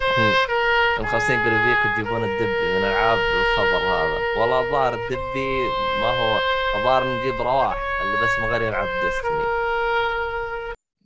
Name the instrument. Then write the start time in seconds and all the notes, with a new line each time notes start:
oboe
0.00 C5
0.48 A#4
1.02 G#4
2.04 A#4
5.12 C5
7.69 C#5
8.72 C5
9.23 A#4